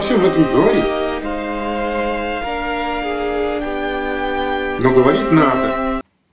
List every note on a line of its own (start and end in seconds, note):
0.00 0.60 C4
0.00 2.44 D#4
0.00 1.22 G4
0.00 1.22 D#5
0.62 1.21 A#3
1.21 2.41 G#3
1.21 2.42 C5
1.21 3.60 F5
2.42 3.62 A#3
2.42 4.83 D4
2.42 3.02 A#4
3.02 3.62 G#4
3.60 4.81 B3
3.60 6.01 G4
3.60 4.80 G5
4.81 6.01 C4
4.81 6.01 E5